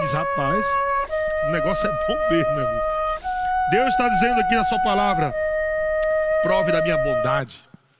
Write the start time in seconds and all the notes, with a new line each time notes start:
0.00 C#5
1.09 D#5
3.21 F#5
5.29 D#5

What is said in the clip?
diz, rapaz, O negócio é bom mesmo, meu amigo. Deus está dizendo aqui na Sua palavra: prove da minha bondade,